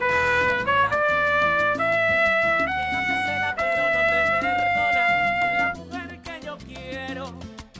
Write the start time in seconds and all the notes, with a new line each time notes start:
0.00 B4
0.65 C#5
0.90 D5
1.78 E5
2.66 F#5
3.57 E5
4.42 F5